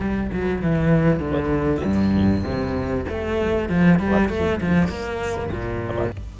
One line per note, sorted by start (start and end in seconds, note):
0.00 0.31 G3
0.32 0.62 F#3
0.62 1.19 E3
1.19 1.81 D3
1.83 2.44 G2
2.44 3.05 C3
3.08 3.69 A3
3.69 3.99 F3
3.99 4.29 G3
4.29 4.59 A3
4.61 4.88 F3
4.88 5.49 A#3
5.51 6.12 A#2